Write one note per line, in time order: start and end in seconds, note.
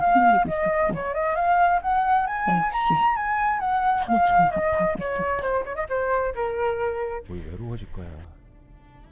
0.00 0.45 F5
0.47 0.92 D#5
0.94 1.14 C#5
1.14 1.35 D#5
1.35 1.80 F5
1.81 2.26 F#5
2.26 2.71 G#5
2.72 3.16 A#5
3.16 3.59 G#5
3.59 4.05 F#5
4.07 4.51 F5
4.51 4.96 D#5
4.99 5.41 C#5
5.41 5.64 C5
5.65 5.75 C#5
5.75 5.86 D#5
5.89 6.34 C5
6.34 7.24 A#4